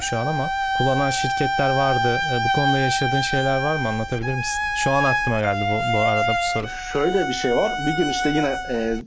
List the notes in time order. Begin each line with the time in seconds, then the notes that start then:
0.00 G5
4.22 G#5
5.42 F5
6.63 F#5